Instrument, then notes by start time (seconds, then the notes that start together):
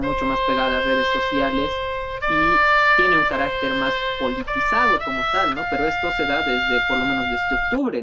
oboe
0.02 C5
2.21 D5
3.31 C5
4.46 D5
4.99 E5
5.55 F5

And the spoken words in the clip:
mucho más pegada a redes sociales y tiene un carácter más politizado como tal, ¿no? Pero esto se da desde, por lo menos desde octubre,